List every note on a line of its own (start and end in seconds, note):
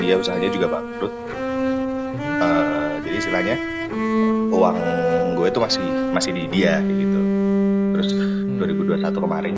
0.00 1.30 A#3
1.33 2.17 C4
2.17 3.03 D4
3.03 3.90 E4
3.91 4.77 A3
4.77 5.64 B3
5.64 6.51 C4
6.52 9.57 G3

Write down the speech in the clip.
dia usahanya juga bangkrut mm-hmm. uh, jadi istilahnya uang gue itu masih masih di dia kayak gitu terus hmm. 2021 kemarin